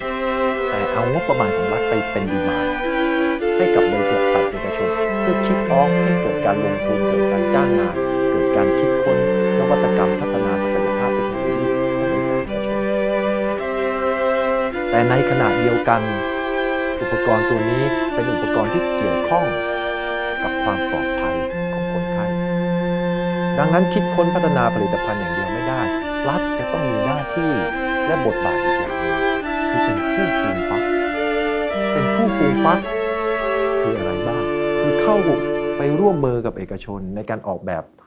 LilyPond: <<
  \new Staff \with { instrumentName = "violin" } { \time 4/4 \tempo 4 = 53 e''4 f''4 g''4 f''4 | e''4 d''2 c''4~ | c''4 b'4 c''4 d''4 | e''4 f''4 g''4 a''4~ |
a''4 g''2 a''4~ | a''1 | g''4 a''8 g''8 a''8 g''8 f''4 | e''8 f''16 g''16 e''4 d''2 | }
  \new Staff \with { instrumentName = "violin" } { \time 4/4 c''2 b'4 a'8 b'8 | c''2 b'4 g'4 | a'4 g'2 b'4 | c''4 b'4 c''2 |
d''2 c''2~ | c''2. d''4~ | d''8 c''4. e''4. d''8~ | d''8 cis''16 d''16 cis''4 a'2 | }
  \new Staff \with { instrumentName = "viola" } { \time 4/4 g'4 a'4 d'8 e'8 f'8 g'8 | a'2 g'8 f'8 e'4 | d'2 e'4 g'4~ | g'4 f'4 g'4 f'4~ |
f'2 e'4 f'4~ | f'1~ | f'8 e'8 f'8 g'8 e'4 f'8 a'8 | ais'8 e'8 a'8 g'8 f'2 | }
  \new Staff \with { instrumentName = "cello" } { \time 4/4 c'8 b8 a4 b8 cis'8 d'4 | a8 g8 f8 d8 g4 c4 | fis4 g4 c4 g4 | c'4 d'4 e'4 f'8 e'8 |
d'8 c'8 ais4 c'4 f4~ | f2 f'8 e'8 d'8 c'8 | ais8 c'8 f'8 e'8 d'8 cis'8 d'4 | g4 a4 d2 | }
>>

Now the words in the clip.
แต่เอางบประมาณของรัฐไปเป็น demand ให้กับบริษัทเอกชน เพื่อ kick off ให้เกิดการลงทุน เกิดการจ้างงาน เกิดการคิดค้นนวัตกรรมพัฒนาศักยภาพเทคโนโลยีของบริษัทเอกชนแต่ในขณะเดียวกันอุปกรณ์ตัวนี้เป็นอุปกรณ์ที่เกี่ยวข้องกับความปลอดภัยของคนไข้ดังนั้นคิดค้นพัฒนาผลิตภัณฑ์อย่างเดียวไม่ได้รัฐจะต้องมีหน้าที่และบทบาทอีกอย่างหนึ่งคือเป็นผู้ฟูมฟักเป็นผู้ฟูมฟักคืออะไรบ้างคือเข้าไปร่วมมือกับเอกชนในการออกแบบ